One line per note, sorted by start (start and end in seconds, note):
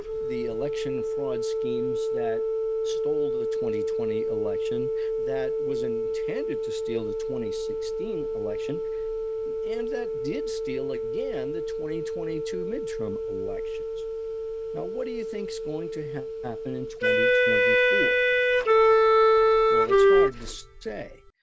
0.00 17.01 A4
17.01 18.63 B4
18.66 19.87 A4
19.89 20.29 G4